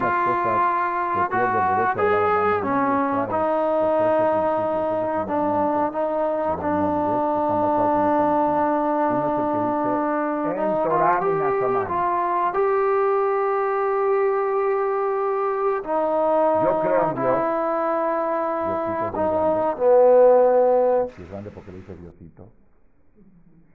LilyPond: \new Staff \with { instrumentName = "trombone" } { \time 4/4 \tempo 4 = 91 f'2 fis'4 gis'4 | cis'4 dis'2. | d'4 dis'4 d'2~ | d'1 |
dis'8 f'8 g'4 f'4 g'4~ | g'1 | dis'2 e'2~ | e'4 dis'4 b2 | }